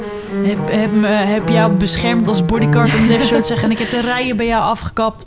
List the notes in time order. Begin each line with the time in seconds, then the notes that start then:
0.00 G#3
0.29 G3
0.57 D#3
0.84 G#3
1.41 E3
1.98 F3
2.26 D#3
2.57 D3
3.09 D#3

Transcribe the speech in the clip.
heb, heb, me, heb jou beschermd als bodyguard, om het even zo te zeggen. En ik heb de rijen bij jou afgekapt.